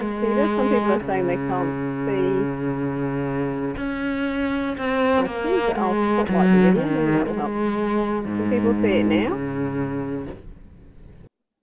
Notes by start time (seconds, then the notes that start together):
0.00 G#3
1.00 C#3
3.76 C#4
4.77 C4
5.26 A#3
5.75 G#3
6.29 F#3
6.76 D#3
7.26 G#3
8.25 G#2
9.26 C#3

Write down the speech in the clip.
Peter. Some people are saying they can't see. I pinned it. I'll spotlight the video. Maybe that will help. Can people see it now?